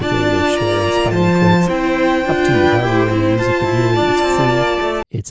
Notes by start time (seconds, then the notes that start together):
0.00 D4 F4 D5 A5
0.55 A#3 A#5
1.10 F3 C5 A5
1.68 C4 E4 G5
2.25 D4 F4
2.52 B4
2.79 E4 G4 C5
3.09 C4 E4
3.37 F4 A5
3.64 E4
3.95 D4 D5
4.22 C4
4.49 A#3
4.80 A3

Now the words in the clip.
a day, or share inspiring quotes up to you, however you want to use it. But really, it's free, it's